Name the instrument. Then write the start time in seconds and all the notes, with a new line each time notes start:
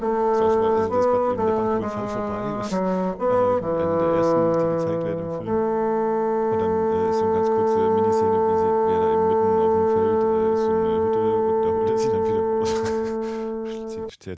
bassoon
0.00 A3
0.88 B3
1.36 A3
1.80 G#3
2.69 F#3
3.19 B3
3.60 E3
5.45 A3